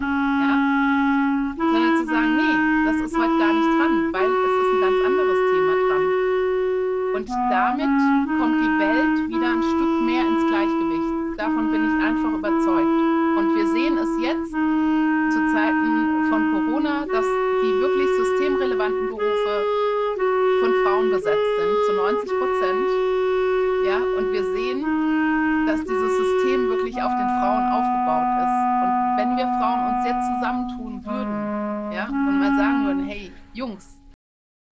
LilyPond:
\new Staff \with { instrumentName = "clarinet" } { \time 4/4 \tempo 4 = 58 cis'4. e'8 dis'4 e'4 | fis'2. b8 cis'8 | dis'4 e'2 dis'4 | e'2 dis'2~ |
dis'8 fis'2 gis'4 fis'8~ | fis'8 gis'4 fis'2~ fis'8 | dis'4 fis'4 b2~ | b2 gis4 cis'4 | }